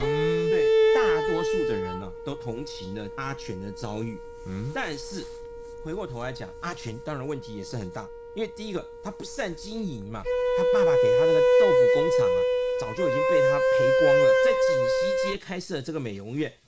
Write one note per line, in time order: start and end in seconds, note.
0.00 2.02 A4
2.02 10.20 A#4
10.25 12.96 B4
12.96 15.35 C5